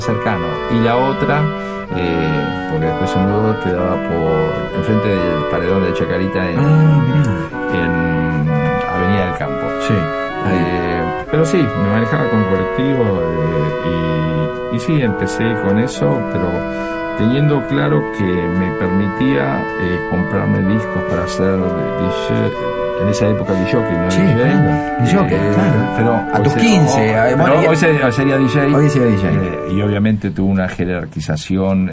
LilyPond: <<
  \new Staff \with { instrumentName = "flute" } { \time 4/4 \tempo 4 = 64 d''4 e''4 fis''2 | e''4 d''4 cis''2 | b'4 fis''4 e''4 fis''4 | e''2 dis''2 |
b'4 e''2 cis''4~ | cis''2 d''4 e''4 | d''4 e''4 fis''4 e''8 fis''16 g''16 | fis''4 e''8 d''2~ d''8 | }
  \new Staff \with { instrumentName = "oboe" } { \time 4/4 b'2 ais'4 b'8 ais'8 | b'2. ais'4 | fis'4 d''4 cis''4. c''8 | cis''2 b'2 |
fis'4 b'2 a'4~ | a'2. b'4~ | b'4 a'2 b'4 | a'1 | }
  \new Staff \with { instrumentName = "clarinet" } { \time 4/4 fis'4 g'4 cis'4 b4 | e'8 fis'8 g'8 fis'8 g'8 e'8 cis'8 d'16 e'16 | d'4 b'8 a'8 gis'4 fis'4 | gis'4 fis'2. |
dis'4 e'2.~ | e'2 fis'4 g'4 | fis'4 e'4 d'8 cis'8 d'4~ | d'4 cis'4 fis'2 | }
  \new Staff \with { instrumentName = "bassoon" } { \time 4/4 b8 a8 g4 fis4 d4 | g8 fis8 e8 d8 e4 fis4 | b,4 b4 cis'4 dis'4 | cis'8 b8 ais4 b4 b,4 |
a4 g4 gis4 a4~ | a4. g8 fis4 g8 a8 | b4 cis'4 d'4 g4 | a2 d2 | }
>>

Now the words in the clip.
cercano. Y la otra, eh, porque después se mudó, quedaba por enfrente del paredón de Chacarita en, Ah, en Avenida del Campo. Sí. Eh, pero sí, me manejaba con colectivo eh, y, y sí, empecé con eso, pero teniendo claro que me permitía eh, comprarme discos para hacer DJ, en esa época DJ, no Sí, DJ. claro, DJ, claro. Pero A tus se- 15, oh, eh, hoy se- sería DJ. Hoy sería DJ. eh, y obviamente tuvo una jerarquización,